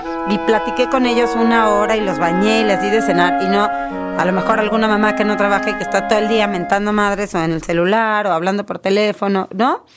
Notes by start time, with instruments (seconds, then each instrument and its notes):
0.00 clarinet E4, bassoon E4, oboe B4, flute G#5
0.98 bassoon A#3, oboe C#5, flute F#5
1.95 bassoon C4, clarinet D#4, oboe G#4, flute G#5
2.45 flute F#5
2.91 clarinet C#4, bassoon C#4, flute F5
3.89 bassoon F#3, oboe A#4, flute D#5
4.38 clarinet C4
4.63 clarinet A#3
4.84 bassoon G#3, clarinet C4, oboe G#4
5.79 bassoon C#3, clarinet G#3, flute F5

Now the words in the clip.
y platiqué con ellos una hora y los bañé y les di de cenar y no, a lo mejor alguna mamá que no trabaja y que está todo el día mentando madres o en el celular o hablando por teléfono, ¿no?